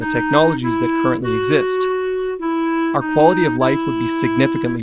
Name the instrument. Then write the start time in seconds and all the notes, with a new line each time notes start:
clarinet
0.00 D#4
0.61 E4
1.21 F#4
2.38 E4
2.98 D#4
3.58 E4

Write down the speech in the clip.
the technologies that currently exist. Our quality of life would be significantly